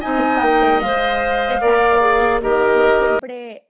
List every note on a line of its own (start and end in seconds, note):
0.00 0.41 C4
0.00 0.81 D#4
0.00 1.60 D#5
0.00 0.40 G#5
0.40 0.81 A#3
0.40 0.80 G5
0.81 1.61 G#3
0.81 1.61 C5
0.81 2.41 F5
1.60 2.41 A#3
1.60 2.00 A#4
1.60 2.40 D5
2.00 2.40 G#4
2.41 3.19 D#3
2.41 3.19 G4
2.41 3.19 A#4
2.41 3.19 D#5